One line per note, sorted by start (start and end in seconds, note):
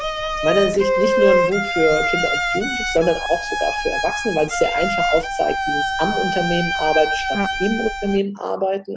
0.00 0.74 D#5
0.79 1.51 C5
1.51 2.61 F5
2.61 2.98 F#5
3.00 4.48 G#5
4.49 5.22 F5
5.22 8.18 G5